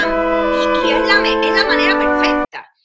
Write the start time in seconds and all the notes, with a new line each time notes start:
0.00 G#3 E4 B4 E5
0.42 D5
0.80 A3 C5
1.22 A4
1.62 B3 D4 D5
2.03 F#4